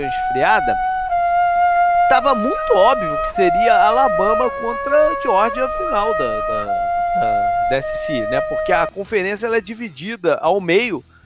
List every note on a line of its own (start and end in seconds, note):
0.00 1.09 F#5
1.09 2.20 F5
2.20 3.31 D#5
3.34 3.89 F5
3.89 4.43 D#5
4.43 5.54 C#5
5.54 6.65 D#5
6.65 7.76 F5
7.79 8.89 D#5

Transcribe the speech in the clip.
uma esfriada, estava muito óbvio que seria Alabama contra Georgia a final da, da, da, da SC, né? Porque a conferência ela é dividida ao meio,